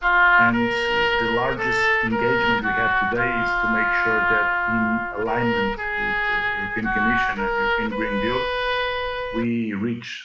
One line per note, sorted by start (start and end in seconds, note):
0.01 0.52 F4
0.52 1.57 A#4
1.57 2.10 A4
2.11 2.62 A#4
2.62 3.15 F#4
3.16 5.26 F4
5.26 5.77 A#4
5.77 6.82 G#4
6.83 7.36 F#4
7.36 7.89 A#4
7.91 9.45 B4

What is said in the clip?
and the largest engagement we have today is to make sure that, in alignment with the European Commission and European Green Deal, we reach